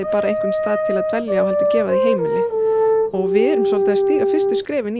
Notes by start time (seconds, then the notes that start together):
0.00 D#5
1.27 D5
1.88 C5
2.18 A#4
2.49 A4
3.13 G4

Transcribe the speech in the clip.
því bara einhvern stað til að dvelja og heldur gefa því heimili og við erum svolítið að stíga fyrstu skrefin